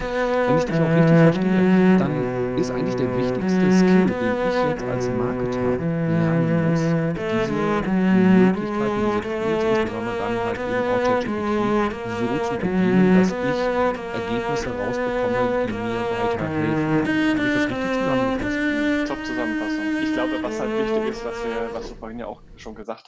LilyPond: \new Staff \with { instrumentName = "cello" } { \time 4/4 \tempo 4 = 88 b4 e4 fis4 b,4~ | b,4 fis4 b4 b,4~ | b,8 e2 a8 gis8 fis8~ | fis8 gis4 a4 ais4 b8~ |
b8 gis4 ais4 fis4 b8~ | b8 ais4 b4. ais4 | dis4 dis'8 d'8 c'4 d'4 | dis'2 a4 ais4 | }